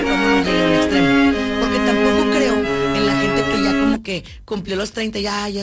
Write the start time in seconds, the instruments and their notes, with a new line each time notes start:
0.00 cello A#3, viola C#4, violin A#4 F#5
0.44 cello C4, viola D#4, violin G#4 D#5
0.89 viola C#4, cello C#4, violin F5
1.32 cello G#3, viola C4, violin D#5
2.62 cello C#3, viola C#4, violin E5
3.55 cello C#4